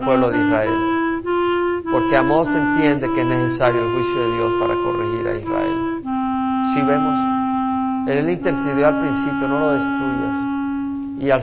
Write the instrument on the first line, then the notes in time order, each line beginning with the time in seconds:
clarinet
0.00 C4
0.29 D4
0.62 E4
1.22 F4
1.82 E4
2.42 D4
2.99 E4
3.60 F4
5.42 E4
6.01 C4
8.38 C#4